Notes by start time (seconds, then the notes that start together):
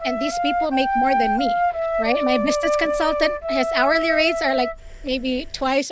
0.00 E5
0.31 F5
0.70 G5
1.38 F5
1.72 E5
2.04 D5
3.41 E5